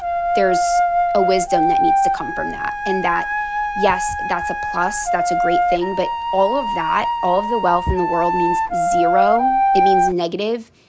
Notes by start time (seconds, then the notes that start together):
0.00 F5
1.45 G5
2.16 G#5
5.05 F5
5.80 A#5
7.95 A5
8.69 F5
9.37 G5